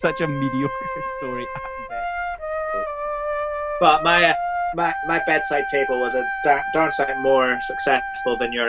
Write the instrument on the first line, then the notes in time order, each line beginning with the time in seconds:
flute
0.01 C5
1.89 F5
2.38 D#5
2.86 D5
3.79 D#5
4.27 F5
4.79 G5